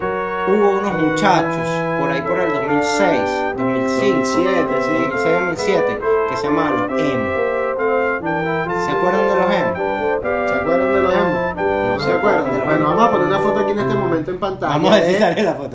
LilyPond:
<<
  \new Staff \with { instrumentName = "trumpet" } { \time 4/4 \tempo 4 = 135 cis''2 fis''4 gis''4~ | gis''4 e''4 f''4 g''4 | e''2 d''8 e''4 f''8~ | f''8 e''8 d''8 c''4 d''4 e''8~ |
e''4. f''4 g''4 a''8~ | a''2 g''4 f''4 | e''4 a''4 g''4 f''4 | e''4 d''2 c''4 | }
  \new Staff \with { instrumentName = "horn" } { \time 4/4 ais'2 b'2~ | b'4 a'2 g'4~ | g'2.~ g'8 a'8~ | a'8 b'4 a'4. b'8 c''8~ |
c''2~ c''8 ais'4 a'8 | ais'8 c''4. b'8 c''8 d''4 | c''2 b'4 a'4 | g'8 c''4. b'4 g'4 | }
  \new Staff \with { instrumentName = "trombone" } { \time 4/4 fis'2. e'4~ | e'2 d'2 | c'1~ | c'8 b4 e'4 f'4 g'8~ |
g'4. c'4 d'8 e'8 f'8~ | f'4. e'8 d'4 g'4~ | g'4 f'8 e'8 d'4 c'8 d'8 | e'8 g'8 a'4 d'4 e'4 | }
  \new Staff \with { instrumentName = "tuba" } { \time 4/4 fis2 dis4 e4~ | e4 cis'4 d'4 b4 | c'2~ c'8 b4 a8~ | a8 gis4 a4 d'4 c'8~ |
c'8 ais4 a4 e4 f8 | g8 a8 f4 g8 a8 b4 | c'4 f4 g4 a8 b8 | c'8 e8 f8 d8 g4 c4 | }
>>